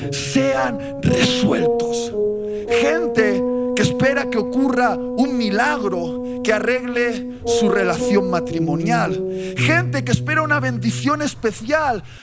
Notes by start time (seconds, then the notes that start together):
0.00 C#3
0.52 C#4
1.07 B3
1.58 A#3
2.11 G#3
2.67 A#3
3.15 B3
7.44 A#3
7.98 B3
8.51 E3
9.04 F#3
9.57 B2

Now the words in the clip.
sean resueltos. Gente que espera que ocurra un milagro que arregle su relación matrimonial. Gente que espera una bendición especial